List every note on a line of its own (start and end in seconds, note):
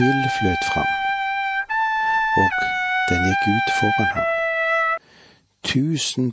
0.00 1.64 G5
1.68 2.51 A5
2.51 3.31 F#5
3.31 4.13 G5
4.15 4.97 E5